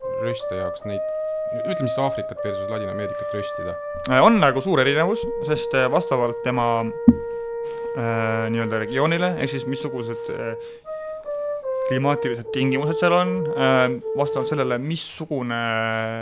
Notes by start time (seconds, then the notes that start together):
0.00 C5
0.39 D5
0.81 D#5
2.35 D5
4.75 A#4
10.84 D#5
11.24 D5
11.63 C5
12.01 A#4
12.44 A4
13.22 A#4
14.01 A4